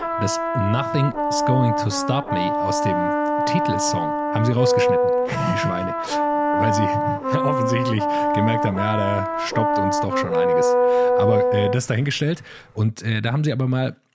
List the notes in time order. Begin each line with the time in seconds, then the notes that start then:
0.00 E4
1.14 D4
1.88 C#4
2.27 D4
4.55 B3
5.32 E4
6.09 D4
7.21 C4
7.96 D4
8.75 E4
9.54 D4
10.08 C4
10.27 B3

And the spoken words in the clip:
dass Nothing's Going to Stop Me aus dem Titelsong haben sie rausgeschnitten, die Schweine. weil sie offensichtlich gemerkt haben, ja, da stoppt uns doch schon einiges. Aber äh, das dahingestellt. Und äh, da haben sie aber mal,